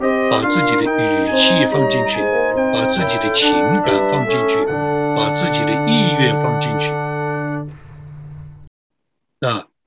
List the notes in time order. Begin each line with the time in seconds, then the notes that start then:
0.00 C4 G4 C5 D#5
0.42 D4 F4 A#4 F5
0.84 D#4 G5
1.26 C4 C5 G#5
1.69 G3 C#5 A#5
2.12 G#3 C5 G#5
2.31 A#3
2.55 C4 G5
2.98 C#4 E4 A#4
3.19 A4
3.40 D4 F#5
3.83 G3 B4 E5
4.23 A3 C#4 A4
4.66 D3 D4 F#5